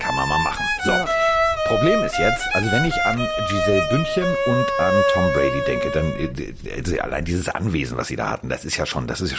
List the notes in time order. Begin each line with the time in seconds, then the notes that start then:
0.00 A5
0.56 G#5
0.79 F#5
1.06 E5
1.56 D#5
2.12 F5
2.39 F#5
2.50 G#5
2.63 F#5
2.89 F5
3.17 D#5
4.21 C#5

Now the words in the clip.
Kann man mal machen. So. Ja. Problem ist jetzt, also wenn ich an Giselle Bündchen und an Tom Brady denke, dann also allein dieses Anwesen, was sie da hatten, das ist ja schon, das ist ja